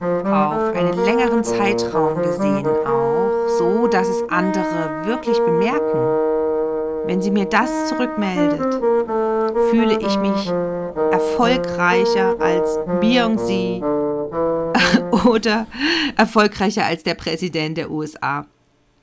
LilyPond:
\new Staff \with { instrumentName = "bassoon" } { \time 4/4 \tempo 4 = 126 f8 g8 a8 f8 ais4 ais,4 | dis8 f8 g8 dis8 ais2~ | ais4 dis'2 ais4 | dis1 |
dis'4. d'8 c'8 ais8 a4 | ais8 a8 g4 f4 dis4 | f4 ais4 dis4 f4 | ais,4 d4 e4 f4 | }